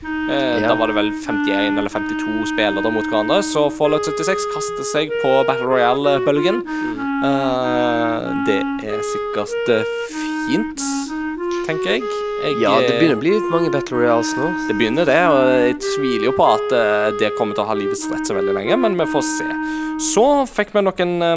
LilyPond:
\new Staff \with { instrumentName = "clarinet" } { \time 4/4 \tempo 4 = 95 dis'2 d'4 dis'4~ | dis'2 gis'2 | ais'4 gis'8 fis'8 f'8 dis'8 cis'4 | dis'4 cis'4 gis'4 ais'4 |
dis'4 cis'8 dis'8 f'8 fis'8 gis'4~ | gis'4 f'4 dis'2 | d'4 g'4 gis'2 | g'8 dis'8 g'8 f'8 dis'2 | }